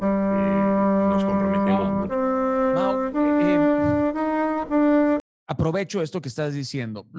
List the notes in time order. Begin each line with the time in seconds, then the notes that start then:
0.00 G3
2.08 C4
3.12 D4
4.13 D#4
4.69 D4